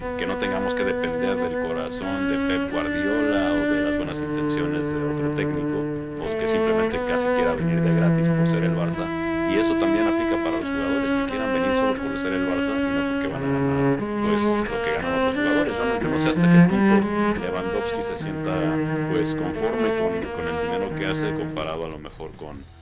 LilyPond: \new Staff \with { instrumentName = "cello" } { \time 4/4 \tempo 4 = 89 b2. cis'4 | d'2 d2~ | d4~ d16 a4 b4 e8.~ | e4~ e16 e'2~ e'8 cis'16~ |
cis'8. c'4 cis'2 cis16~ | cis8. gis4 ais8 c'8 d'8 ais8 dis16~ | dis16 f8 g8 gis8 ais4~ ais16 dis4~ | dis4 a4 ais4 dis4 | }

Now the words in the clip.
que no tengamos que depender del corazón de Pep Guardiola o de las buenas intenciones de otro técnico, o que simplemente casi quiera venir de gratis por ser el Barça. Y eso también aplica para los jugadores, que quieran venir solo por ser el Barça y no porque van a ganar pues lo que ganan otros jugadores. Yo no, yo no sé hasta qué punto Lewandowski se sienta pues conforme con, con el dinero que hace comparado a lo mejor con,